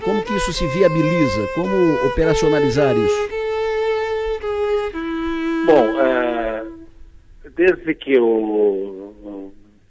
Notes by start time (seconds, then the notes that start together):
0.00 A4
0.25 B4
0.55 C5
1.63 B4
2.22 A4
2.74 G#4
3.30 A4
4.41 G#4
4.93 E4